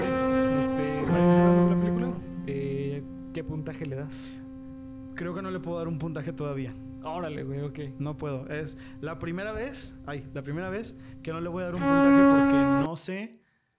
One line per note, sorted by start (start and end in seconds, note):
0.00 1.07 C4
1.08 2.13 F3
2.13 11.78 C4
11.78 12.85 C#4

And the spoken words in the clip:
pues sí, este, para ir cerrando con la película, eh, ¿qué puntaje le das? Creo que no le puedo dar un puntaje todavía. Órale, güey, ok. No puedo. Es la primera vez, ay, la primera vez que no le voy a dar un puntaje porque no sé,